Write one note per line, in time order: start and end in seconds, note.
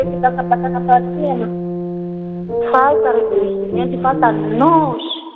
0.01 2.48 F3
2.48 2.89 A#3
2.89 3.29 A3
3.29 3.70 G3
3.71 4.07 F3
4.07 4.89 D#3